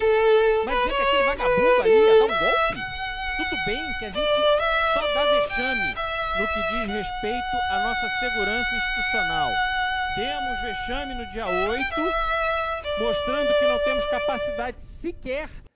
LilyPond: \new Staff \with { instrumentName = "violin" } { \time 4/4 \tempo 4 = 131 a'4. b'8 cis''4 b'4 | a'4 e''4 fis''2~ | fis''4 d''4 e''4 d''4 | g''4 e''2 fis''4~ |
fis''1~ | fis''1~ | fis''4 e''8 fis''16 g''16 e''2 | d''1 | }